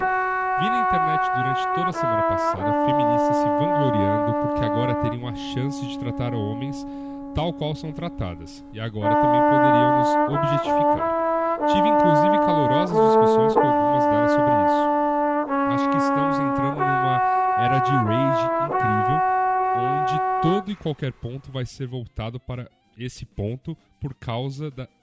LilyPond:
\new Staff \with { instrumentName = "trombone" } { \time 4/4 \tempo 4 = 93 fis'2. e'4 | d'1 | cis'1~ | cis'2 d'2 |
e'8 d'8 e'4 d'2 | a4 d'2. | cis'2 fis'2 | e'4 fis'2. | }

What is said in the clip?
Vi na internet durante toda a semana passada feministas se vangloriando porque agora teriam a chance de tratar homens tal qual são tratadas, e agora também poderiam nos objetificar. Tive inclusive calorosas discussões com algumas delas sobre isso. Acho que estamos entrando numa era de rage incrível, onde todo e qualquer ponto vai ser voltado para esse ponto por causa da,